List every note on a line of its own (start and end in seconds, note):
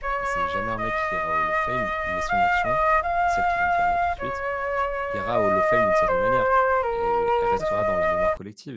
0.01 0.77 C#5
0.77 2.28 D#5
2.28 2.64 F5
2.64 3.02 D#5
3.02 4.16 F5
4.18 5.32 C#5
5.32 6.08 D#5
6.08 6.83 C5
6.83 7.58 A#4
7.59 8.35 D#5